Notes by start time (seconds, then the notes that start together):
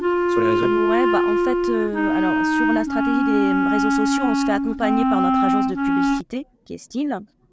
0.00 F4
1.91 D#4
2.85 C#4
4.78 C4
5.73 C#4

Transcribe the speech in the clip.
sur les réseaux? Ouais, bah, en fait, alors sur la stratégie des réseaux sociaux, on se fait accompagner par notre agence de publicité, qui est Style.